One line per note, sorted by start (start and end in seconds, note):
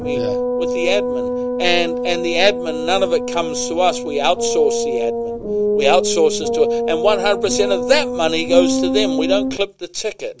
0.00 4.36 B3
4.36 5.40 A#3
5.43 6.42 G#3
6.42 7.46 A#3
7.47 8.49 B3
8.49 9.52 C4